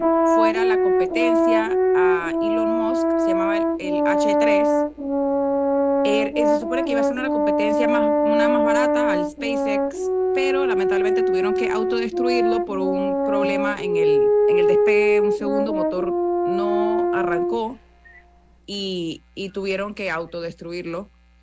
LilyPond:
\new Staff \with { instrumentName = "horn" } { \time 4/4 \tempo 4 = 109 e'4 fis'4 e'4 fis'4 | e'2. d'4~ | d'4 cis'2~ cis'8 d'8 | e'8 cis'8 d'2.~ |
d'4 cis'4 fis'2~ | fis'2 f'4 cis'4~ | cis'4 gis'2. | cis'8 dis'8 f'2. | }